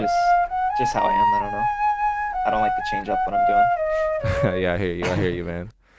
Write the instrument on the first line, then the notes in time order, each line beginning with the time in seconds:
flute
0.00 F5
0.48 F#5
0.69 G#5
0.95 A#5
1.41 G#5
2.32 F#5
2.79 G#5
3.06 F#5
3.30 F5
3.76 D#5
4.20 C#5